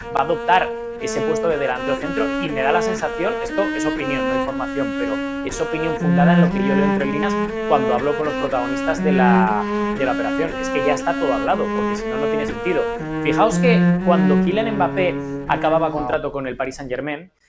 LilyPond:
\new Staff \with { instrumentName = "cello" } { \time 4/4 \tempo 4 = 120 ais2 a4 ais8 c'8 | cis'4 a4 ais4 dis'4 | c'4 cis'2 ais4 | f4 g4 gis4 a4 |
ais8 c'8 cis'4 fis4 gis4 | cis'4 c'4 cis'4 gis4 | a4 ais4 dis4 f4 | fis4 cis2 dis4 | }